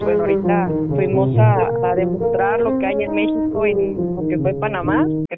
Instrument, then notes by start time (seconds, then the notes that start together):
tuba
0.00 G#3
0.25 G3
0.43 F3
0.66 D#3
0.89 C#3
1.11 C3
1.32 A#2
1.55 A#3
1.96 F3
2.20 A#3
2.65 C4
2.85 C#4
3.06 D#4
3.53 G#3
3.72 G3
3.97 F3
4.17 D#3
4.38 C#3
4.83 D#3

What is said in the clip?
bueno, ahorita fuimos a, a, demostrar lo que hay en México en lo que fue Panamá, que